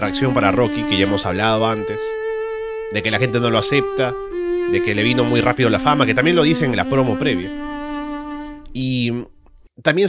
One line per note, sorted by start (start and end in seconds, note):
0.00 0.62 C#4
0.62 1.23 D4
1.23 3.09 A4
3.10 4.31 G4
4.31 4.93 F4
4.94 5.56 D4
5.58 6.19 C4
6.20 6.81 B3
6.81 7.42 C4
7.42 8.66 D4